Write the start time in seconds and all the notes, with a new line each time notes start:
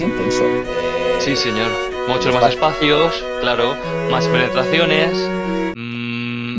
0.00 B2 D#4 F#4 B4
0.62 B3 F#4 B4 D#5
1.26 A#3 C#5 F#5
1.90 B3 B4 D#5
2.55 A#3 C#5 E5
3.18 B3 B4 D#5
3.82 E3 G#4 C#5
4.45 F#3 F#4
5.10 A#4
5.45 E4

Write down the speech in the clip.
intenso. Eh, Sí, señor. Muchos más espacio. espacios, claro. Más penetraciones. Mm,